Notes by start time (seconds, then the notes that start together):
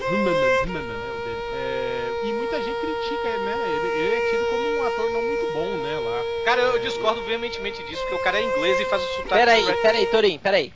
0.00 C5
0.67 A#4
7.93 C5
9.27 A#4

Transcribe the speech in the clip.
Hunnam, Hunnam, né, o dele. É, e muita gente critica ele, né? Ele, ele é tido como um ator não muito bom, né, lá. Cara, eu É, discordo veementemente disso, porque o cara é inglês e faz o sotaque. Peraí, peraí, Torinho, peraí.